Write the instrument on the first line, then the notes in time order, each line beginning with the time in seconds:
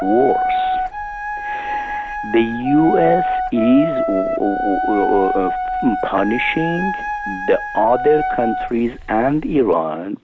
flute
0.00 F#5
0.91 G#5
2.62 F#5
3.53 E5
4.37 F#5
6.10 G#5
7.83 F#5